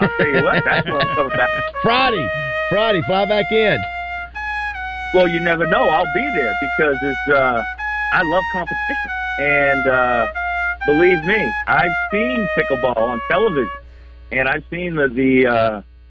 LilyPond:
\new Staff \with { instrumentName = "trumpet" } { \time 4/4 \tempo 4 = 139 ais'2 cis''4 dis''4 | cis''4 dis''2 f''4~ | f''2 gis''4 fis''4~ | fis''4 dis''4 f''2 |
fis''4 f''8 fis''8 gis''4 ais''4 | gis''4 fis''4 f''4 dis''4 | f''4 g''4 gis''4 f''4 | dis''2 cis''2 | }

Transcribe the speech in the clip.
I'll tell you what. That's when I'm coming back. Friday, Friday, fly back in. Well, you never know. I'll be there because it's. Uh, I love competition, and uh, believe me, I've seen pickleball on television, and I've seen the the uh,